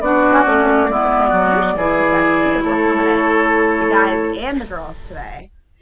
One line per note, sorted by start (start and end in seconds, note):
0.00 0.43 B3
0.00 0.45 D4
0.00 0.90 F#4
0.00 2.62 D5
0.45 0.88 A3
0.45 0.88 C#4
0.88 1.32 G#3
0.88 1.78 B3
0.88 1.29 E4
1.29 1.75 F#3
1.29 1.73 F#4
1.75 2.62 E3
1.75 4.39 E4
1.75 2.63 G#4
2.63 4.37 A3
2.63 4.38 A4
2.63 4.38 C#5